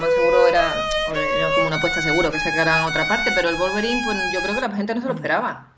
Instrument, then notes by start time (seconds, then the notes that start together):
violin
0.00 B4
0.54 D#5
1.14 C#5
1.71 F#5
2.32 G#5
2.86 F#5
3.46 G#5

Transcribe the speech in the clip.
más seguro era, como una apuesta seguro que sacaran otra parte, pero el Wolverine, pues yo creo que la gente no se lo esperaba.